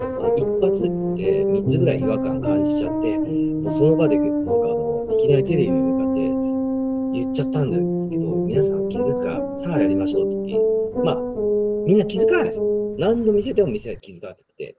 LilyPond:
\new Staff \with { instrumentName = "tuba" } { \time 4/4 \tempo 4 = 148 c'8 ais8 gis8 g8 f4 g4 | c4 c'4 d'4 dis'4 | dis4 dis'4 d'4 ais4~ | ais8 a8 g8 f8 c'2~ |
c'2. f4 | e8 f8 g4 b4 cis'4 | d'4 g4 a4 b4 | gis2 a4 gis4 | }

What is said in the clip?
あ一発で3つぐらい違和感感じちゃって、もうその場で、なんかあの、いきなりテレビに向かって言っちゃったんですけど、皆さん気づくか、さあやりましょうって。まあ、みんな気づかないです。何度見せても見せない気づかなくて。